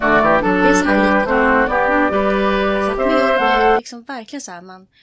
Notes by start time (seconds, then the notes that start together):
0.00 D3 A3 F#4 D5
0.21 E3 G4
0.40 F#3 D4 A4
0.84 G3 G4 B4
1.24 A3 C4 F#4 C5
1.66 B3 G4 D5
1.89 D4
2.09 G3 G4 B4
2.97 C4 C5 E5
3.37 A3 A4 F#5